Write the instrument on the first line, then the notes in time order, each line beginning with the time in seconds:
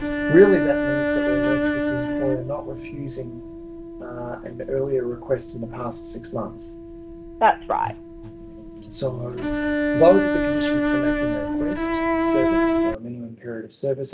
cello
0.00 D4
2.34 E4
9.41 D4
11.75 E4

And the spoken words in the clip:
Really, that means that we're left with the employer not refusing uh, an earlier request in the past six months. That's right. So those are the conditions for making a request, service or a minimum period of service,